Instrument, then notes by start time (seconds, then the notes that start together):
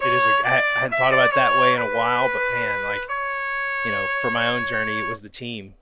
trumpet
0.00 C#5
0.44 D5
0.91 E5
1.11 D5
1.31 C#5
1.76 B4
3.08 C#5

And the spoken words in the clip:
It is a. I, hadn't thought about it that way in a while, but man, like, you know, for my own journey, it was the team.